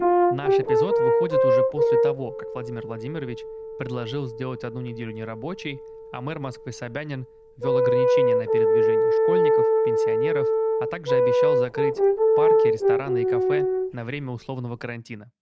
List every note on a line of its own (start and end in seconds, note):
0.00 0.40 F4
0.43 0.65 G4
0.67 0.88 A4
0.88 1.29 A#4
1.29 1.73 C5
1.76 2.18 A#4
2.18 7.61 A4
7.61 8.46 B4
8.46 11.06 A4
11.06 11.71 B4
11.74 11.96 A4
11.96 12.17 G4
12.17 12.80 A4
12.80 13.02 G4
13.06 13.93 F#4